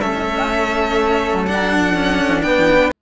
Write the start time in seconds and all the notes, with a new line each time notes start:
0.00 A3 C#4 A4 E5
1.46 D4 F#5
1.93 C#4
2.42 B3 B4 G5